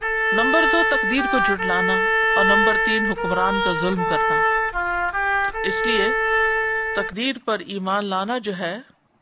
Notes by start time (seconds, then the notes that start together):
0.01 A4
1.16 G4
1.58 A4
3.16 A#4
3.97 A4
4.73 F4
5.12 G4
5.53 A4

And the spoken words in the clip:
نمبر دو، تقدیر کو جٹلانا اور نمبر تین، حکمران کا ظلم کرنا۔ تو اس لیے تقدیر پر ایمان لانا جو ہے،